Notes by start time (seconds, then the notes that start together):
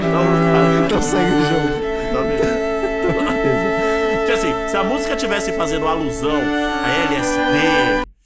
0.00 E3 C#4 G4 E5
0.90 D3 D4 A4 F#5
1.78 A3 C#4 E5
6.26 D4 F#5
6.70 C#4
7.16 B3 B4 G5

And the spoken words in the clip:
Então o padre tava. Então segue o jogo. Então beleza. Então, beleza. Porque assim, se a música tivesse fazendo alusão a LSD,